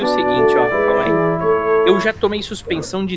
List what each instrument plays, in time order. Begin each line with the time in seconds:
0.00 tuba B3, trombone D4, horn F#4, trumpet D5
0.36 tuba A3
0.70 tuba G#3, trombone E4, horn B4
1.03 tuba E3, horn G#4
1.39 tuba A3, horn A4, trumpet C#5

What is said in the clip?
o seguinte, ó, calma aí. Eu já tomei suspensão de